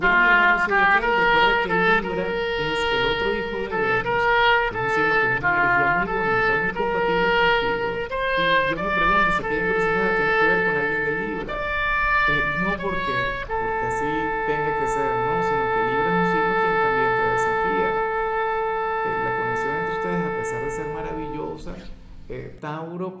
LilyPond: \new Staff \with { instrumentName = "oboe" } { \time 4/4 \tempo 4 = 89 f'4 g'8 ais'4 a'8 ais'4~ | ais'4. a'8 ais'4 a'4 | f'4 a'4 ais'2 | c''4 d''4 a'2~ |
a'4 d''2 cis''4 | a'1~ | a'1~ | a'1 | }